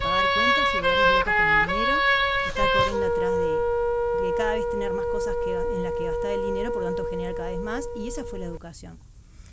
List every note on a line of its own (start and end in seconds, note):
0.00 0.82 C#5
0.82 1.24 C5
1.26 1.67 G#4
1.67 2.51 C#5
2.55 2.91 C5
2.91 8.57 A#4